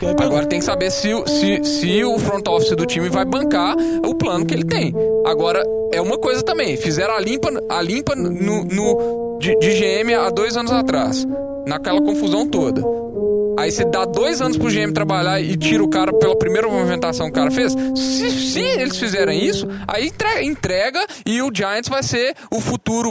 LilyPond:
\new Staff \with { instrumentName = "tuba" } { \time 4/4 \tempo 4 = 97 d'4 cis'4 d'4 gis4 | a8 b8 c'8 d'8 e'4 e4 | a1~ | a4~ a16 f4 ais4 a8.~ |
a16 ais4 c'4 cis'4 d'8.~ | d'16 c'8 ais8 gis4 ais4 dis8.~ | dis4~ dis16 dis'8. a4 b4 | c'2 fis4 g4 | }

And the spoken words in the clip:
Agora tem que saber se, o- se, se o front office do time vai bancar o plano que ele tem. Agora, é uma coisa também. Fizeram a limpa, a limpa no, no- de, de GM há dois anos atrás. Naquela confusão toda. Aí você dá dois anos pro GM trabalhar e tira o cara pela primeira movimentação que o cara fez. Se, se eles fizerem isso, aí entrega, entrega e o Giants vai ser o futuro